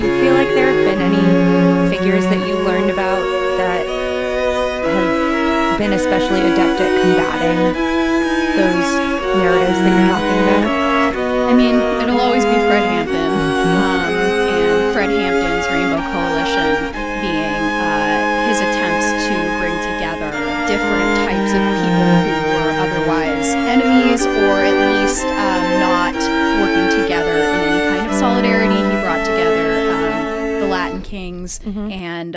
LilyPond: <<
  \new Staff \with { instrumentName = "violin" } { \time 4/4 \tempo 4 = 62 cis''1 | dis''4 e''4 fis''2 | gis''4. fis''4. e''8 dis''8~ | dis''8 f''4 fis''2 f''8~ |
f''8 g''4 gis''2~ gis''8~ | gis''4 f''4 g''2 | f''4 g''4 a''4 g''4 | fis''4 e''2. | }
  \new Staff \with { instrumentName = "violin" } { \time 4/4 gis'4 cis'4 cis''2~ | cis''8 b'4 ais'8 b'2~ | b'4 cis''4 ais'8 b'8 cis''8 fis'8~ | fis'8 gis'4 fis'4 gis'4.~ |
gis'8 ais'4 c''2~ c''8~ | c''4 ais'2.~ | ais'8. gis'16 g'4 c''4 ais'8 a'8~ | a'4 b'4 a'2 | }
  \new Staff \with { instrumentName = "viola" } { \time 4/4 f'8 fis'8 gis'4 fis'2~ | fis'4 e'4 dis'8 e'8 fis'8 dis'8 | e'4. fis'8 e'8 dis'8 cis'8 b8~ | b4. cis'4 gis4 cis'8~ |
cis'4. dis'2~ dis'8~ | dis'4 d'4 dis'2 | cis'8 c'8 d'4 dis'4 e'4 | d'2 cis'2 | }
  \new Staff \with { instrumentName = "cello" } { \time 4/4 cis8 dis8 f4 fis8 gis8 ais4 | b4 cis'4 b8 cis'8 dis'8 b8 | e'8 dis'8 cis'8 ais8 fis8 gis8 ais8 b8 | ais8 gis4 ais4 c'4 cis'8~ |
cis'8 ais4 gis2~ gis8~ | gis4 ais8 gis8 g8 f8 dis4 | ais4 b4 c'4 cis'4 | d'4 g4 a2 | }
>>